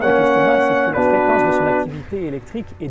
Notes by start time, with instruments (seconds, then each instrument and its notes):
0.00 tuba A#3, trombone C#4, horn C#5, trumpet F#5
0.93 tuba B3, trombone D4, horn F#4, trumpet B4